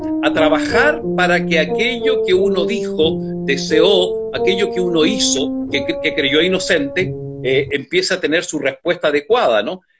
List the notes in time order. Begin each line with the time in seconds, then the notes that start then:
0.00 D#4
0.35 D4
0.71 A#3
1.02 F3
1.68 A#3
1.99 A3
2.35 G3
3.02 F3
3.69 A3
4.37 A#3
5.01 C4
5.71 C#4
7.00 C#3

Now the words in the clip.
a trabajar para que aquello que uno dijo, deseó, aquello que uno hizo, que, creyó inocente, eh, empiece a tener su respuesta adecuada, ¿no?